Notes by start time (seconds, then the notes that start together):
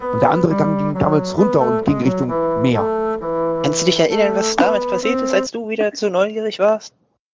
0.00 B3
0.49 G3
0.93 F#3
1.36 B3
1.58 A3
1.86 G#3
2.04 F#3
2.27 E3
2.73 A3
3.19 E3
4.08 A3
4.57 B3
5.02 C4